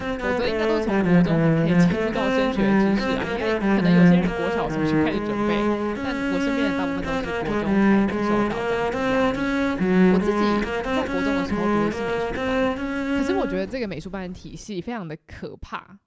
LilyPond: \new Staff \with { instrumentName = "cello" } { \time 4/4 \tempo 4 = 141 c'8 b8 a4 g8 f8 e4 | f8 a8 c'4 g4 c'8 ais8 | a8 g8 f4 ais4 dis4 | gis2 cis'2~ |
cis'8 c'8 ais8 gis8 g4 gis4 | ais4 c'4 cis'4 fis4 | gis4 ais8 c'8 cis'4 gis4 | ais4 c'4 cis'2 | }